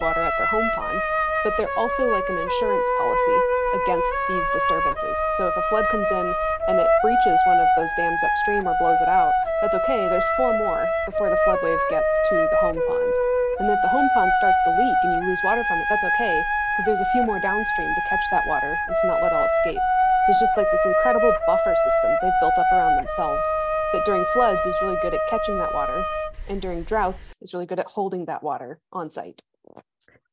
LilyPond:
\new Staff \with { instrumentName = "flute" } { \time 4/4 \tempo 4 = 73 e''4 dis''4 cis''4 b'4~ | b'4 cis''4 dis''2 | e''8 fis''4 gis''4 fis''4 e''8~ | e''4. dis''8 cis''8 dis''4 b'8~ |
b'8 fis''2 gis''4.~ | gis''8 fis''8 gis''2 e''4 | fis''4 dis''4 e''4 fis''4 | dis''1 | }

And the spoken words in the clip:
water at their home pond. But they're also like an insurance policy against these disturbances. So if a flood comes in and it breaches one of those dams upstream or blows it out, that's okay. There's four more before the flood wave gets to the home pond. And then if the home pond starts to leak and you lose water from it, that's okay because there's a few more downstream to catch that water and to not let all escape. So it's just like this incredible buffer system they've built up around themselves that during floods is really good at catching that water and during droughts is really good at holding that water on site.